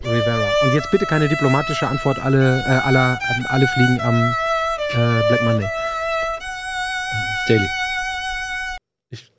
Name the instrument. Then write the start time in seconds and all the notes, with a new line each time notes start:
violin
0.04 D5
0.77 E5
2.40 F#5
3.20 G5
3.40 F#5
3.98 E5
4.78 D5
5.61 E5
6.40 F#5